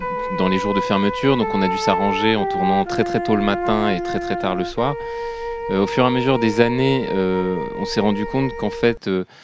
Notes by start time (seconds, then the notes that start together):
0.00 B4
1.40 A4
2.36 G4
2.85 F4
4.76 A#4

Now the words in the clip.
dans les jours de fermeture, donc on a dû s'arranger en tournant très très tôt le matin et très très tard le soir. Euh, au fur et à mesure des années, on s'est rendu compte qu'en fait,